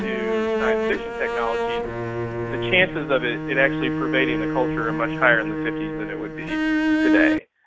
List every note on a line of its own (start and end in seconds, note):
0.00 0.92 A3
0.95 1.84 A#3
1.84 2.77 A#2
2.79 6.47 D#3
6.47 7.38 D#4